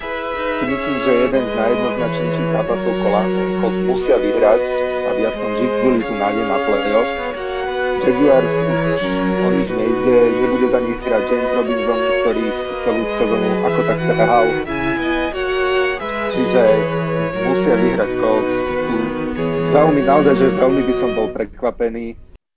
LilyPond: <<
  \new Staff \with { instrumentName = "violin" } { \time 4/4 \tempo 4 = 90 e''2 dis''4 cis''4~ | cis''2 dis''2~ | dis''4 f''2 fis''4 | cis''2~ cis''8 b'4.~ |
b'8 dis''4 cis''4 dis''4.~ | dis''8 e''8 fis''4 gis''4 fis''4 | e''8 dis''8 cis''2 b'4~ | b'4 cis''2 dis''4 | }
  \new Staff \with { instrumentName = "violin" } { \time 4/4 b'4 cis''4 b'2 | ais'2 b'2 | c''4 cis''2~ cis''8 b'8~ | b'4 ais'16 gis'16 ais'4 fis'4.~ |
fis'8 b'4 cis''4 b'4.~ | b'2 e''8 dis''8 cis''4 | b'2 ais'4 fis'4~ | fis'4 gis'4 fis'2 | }
  \new Staff \with { instrumentName = "viola" } { \time 4/4 gis'1 | fis'1 | gis'2. fis'4~ | fis'8 gis'8 e'8 cis'8 fis'16 e'16 dis'4.~ |
dis'8 fis'2. gis'8~ | gis'4 fis'4 e'4 fis'4 | gis'2 fis'8 e'8 dis'4 | b2 ais4 fis4 | }
  \new Staff \with { instrumentName = "cello" } { \time 4/4 e'8 dis'8 cis'4 gis4 e4 | fis2 b2 | gis4 cis'4.~ cis'16 b16 ais8 b8~ | b8 e4 fis4 b,4.~ |
b,8 b4 ais4 b8 ais8 gis8 | fis8 e4 dis8 cis8 b8 ais4 | gis8 fis8 e4 fis4 b,4 | dis4 e4 fis4 b,4 | }
>>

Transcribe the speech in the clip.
si myslím, že je jeden z najjednoznačnejších zápasov. Colts musia vyhrať, aby aspoň živili tú nádej na playoff. Jaguars už o nič nejde, nebude za nich hrať James Robinson, ktorý celú sezónu ako tak ťahal. Čiže musia vyhrať Colts. Tu veľmi, naozaj, že veľmi by som bol prekvapený,